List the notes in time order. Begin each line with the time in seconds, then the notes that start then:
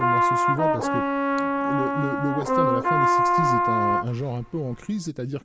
0.00 F4
0.58 D#4
0.81 C#4
2.45 C4
2.84 F4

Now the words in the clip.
le morceau suivant parce que le, western de la fin des 60s est un, un genre un peu en crise, c'est-à-dire